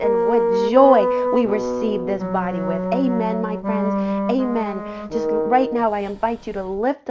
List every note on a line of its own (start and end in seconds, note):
0.00 0.72 A#3
0.72 1.43 B3
1.43 2.17 B2
2.19 3.62 F#3
3.62 4.35 G3
4.36 5.09 G#3
5.09 5.82 D#3